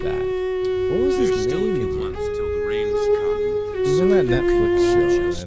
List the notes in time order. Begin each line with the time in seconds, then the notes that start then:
0.00 F#4
2.14 G#4
3.74 F#4
4.27 F4